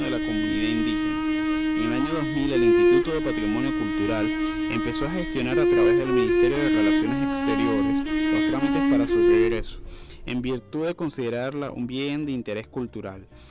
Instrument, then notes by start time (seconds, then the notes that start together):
viola
0.00 D#4
2.53 F4
3.05 D#4
5.50 F4
6.05 F#4
6.27 F4
6.55 D#4
7.04 C#4
8.05 D#4
8.56 C#4
9.08 F4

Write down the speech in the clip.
de la comunidad indígena. En el año 2000 el Instituto de Patrimonio Cultural empezó a gestionar a través del Ministerio de Relaciones Exteriores los trámites para su regreso, en virtud de considerarla un bien de interés cultural.